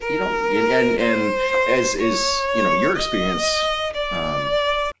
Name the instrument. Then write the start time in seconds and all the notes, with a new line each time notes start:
violin
0.00 A#4
0.98 C5
1.99 C#5
2.94 D#5
3.93 D5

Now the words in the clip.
You don't, and and as is you know your experience. Um,